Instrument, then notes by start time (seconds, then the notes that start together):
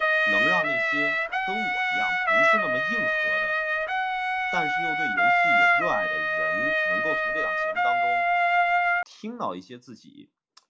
trumpet
0.00 D#5
0.63 E5
1.31 F#5
2.26 E5
2.58 D#5
3.87 F#5
5.16 F5
5.80 D#5
7.75 F5